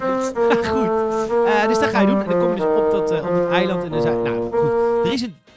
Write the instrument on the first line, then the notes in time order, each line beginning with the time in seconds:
bassoon
0.00 C4
0.34 A#3
0.64 A3
1.28 A#3
1.60 A3
1.92 G3
2.25 F3
2.57 D#3
3.22 F3
3.89 A#2
4.51 A#3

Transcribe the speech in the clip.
goed. Eh, dus dat ga je doen. En dan kom je dus op dat, eh, op dat eiland. En dan zei... Nou, goed. Er is een...